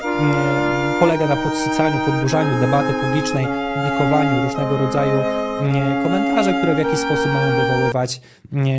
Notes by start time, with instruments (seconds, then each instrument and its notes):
0.00 bassoon D4, clarinet F4, saxophone A#4, violin F5
1.12 bassoon D#4, clarinet D#4, violin G5
2.26 bassoon C4, saxophone G#4, violin G#5
3.39 clarinet C#4, bassoon C#4, violin F5
4.53 clarinet G#3, bassoon C4, violin D#5
5.67 bassoon C#4, clarinet C#4, violin F5
6.79 bassoon A#3, saxophone A#4, violin G5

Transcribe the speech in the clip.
mm, polega na podsycaniu, podburzaniu debaty publicznej, publikowaniu różnego rodzaju mm, komentarzy, które w jakiś sposób mają wywoływać